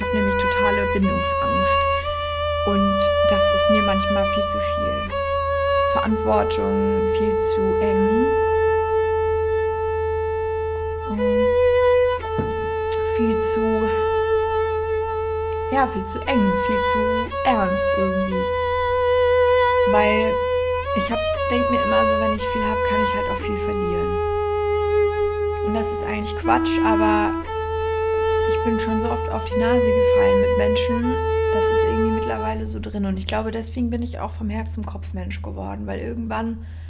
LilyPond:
\new Staff \with { instrumentName = "violin" } { \time 4/4 \tempo 4 = 59 b'4 cis''4 d''2~ | d''4 cis''4 a'2~ | a'2. b'4 | a'1 |
b'4 cis''4 b'2~ | b'8 cis''16 dis''16 cis''4 b'4 gis'4~ | gis'2 e'4 a'4~ | a'4 b'4. a'4. | }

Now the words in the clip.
habe nämlich totale Bindungsangst. Und das ist mir manchmal viel zu viel. Verantwortung viel zu eng. Mm. Viel zu, ja, viel zu eng, viel zu ernst irgendwie. Weil ich denke mir immer so, wenn ich viel habe, kann ich halt auch viel verlieren. Und das ist eigentlich Quatsch, aber ich bin schon so oft auf die Nase gefallen mit Menschen, das ist irgendwie mittlerweile so drin. Und ich glaube, deswegen bin ich auch vom Herz zum Kopfmensch geworden, weil irgendwann